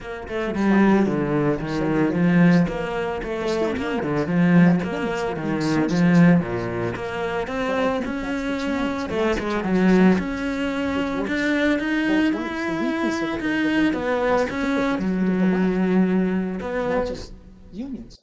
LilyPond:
\new Staff \with { instrumentName = "cello" } { \time 4/4 \tempo 4 = 112 ais8 a8 g4 d4 dis4 | f4 ais4 a4 ais8 d8 | f4 ais4 dis4 f4 | ais,4 ais4 c'4 cis'4~ |
cis'4 a8 gis8 fis4 cis'4~ | cis'4 d'4 dis'4 e'4~ | e'4 dis'4 b4 cis'4 | fis2. b4 | }